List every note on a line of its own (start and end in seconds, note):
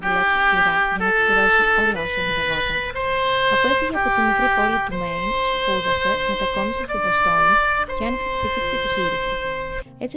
0.01 0.99 G4
0.99 1.94 A4
1.94 2.93 B4
2.94 3.92 C5
3.93 4.90 G4
4.90 6.87 C5
6.88 7.86 D5
7.87 9.82 C5